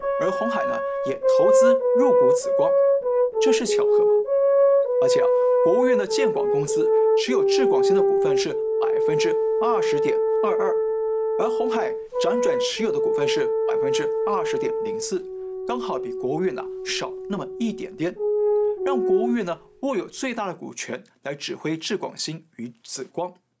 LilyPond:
\new Staff \with { instrumentName = "horn" } { \time 4/4 \tempo 4 = 99 cis''2 c''4 b'4 | cis''4 b'8 a'8 gis'4 cis''4 | b'2 a'8 gis'8 a'4 | g'2 a'2~ |
a'1 | b'4 a'2.~ | a'4 fis'2.~ | fis'2 gis'4 fis'4 | }